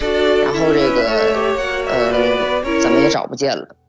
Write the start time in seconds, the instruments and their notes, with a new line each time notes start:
0.00 cello D4, viola F#4, violin A4 D5
0.52 cello C#4, viola E4, violin E5
0.79 violin B4
1.04 cello A3, viola A4, violin C#5
1.33 viola G4
1.54 cello A#3, viola F#4, violin F#5
1.86 violin E5
2.09 cello B3, violin B4 D5
2.63 cello C#4, viola E4, violin A#4 C#5